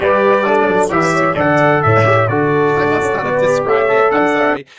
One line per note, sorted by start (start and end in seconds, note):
0.00 0.67 G3
0.00 0.44 G4
0.00 0.46 B4
0.00 0.89 D5
0.44 0.89 D4
0.44 0.92 A4
0.68 0.89 F#3
0.89 1.35 E3
0.89 1.34 G4
0.89 1.13 B4
0.89 1.37 E5
1.13 1.34 C#5
1.34 1.81 D3
1.34 2.04 A4
1.34 1.80 D5
1.34 1.82 F#5
1.82 2.29 A2
1.82 2.29 C#5
1.82 2.28 E5
2.04 2.27 G4
2.28 2.75 D3
2.28 3.44 F#4
2.28 3.20 A4
2.28 3.65 D5
2.76 2.99 D4
2.99 3.21 C#4
3.20 3.65 B3
3.20 3.65 B4
3.44 3.88 G4
3.65 4.11 A3
3.65 4.11 C#5
3.65 4.11 E5
3.88 4.57 A4
4.11 4.57 D4
4.11 4.57 D5
4.11 4.57 F#5